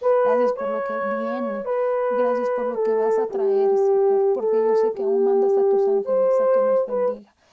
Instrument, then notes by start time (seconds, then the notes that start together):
horn
0.01 B4
0.56 C#5
1.65 B4
2.74 A4
3.30 G4
4.39 A4
4.95 G4
6.05 C5
6.88 B4